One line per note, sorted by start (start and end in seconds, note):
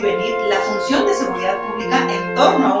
0.00 0.91 A3
0.00 2.68 F4
0.00 1.35 C5
0.00 0.90 F5
0.91 1.81 A#3
0.91 1.79 C#5
1.37 2.25 A#4
1.79 2.68 F3
1.79 2.68 C5
2.25 2.68 A4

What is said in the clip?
venir la función de seguridad pública en torno a